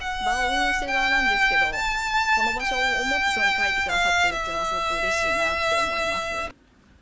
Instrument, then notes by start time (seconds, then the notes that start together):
violin
0.00 F#5
0.87 G5
1.72 A5
2.59 G5
3.89 F5
4.31 E5